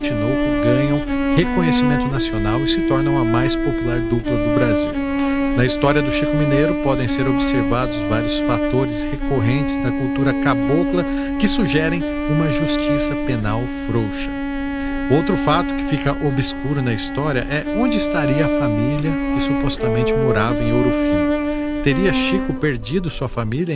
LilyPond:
\new Staff \with { instrumentName = "viola" } { \time 4/4 \tempo 4 = 85 d'4. cis'8 b4 e'4~ | e'2 d'4 cis'4 | d'2 cis'4 d'4~ | d'4 cis'2.~ |
cis'4 d'2 cis'4~ | cis'1~ | cis'4 d'2 cis'4 | a4 d'2 c'4 | }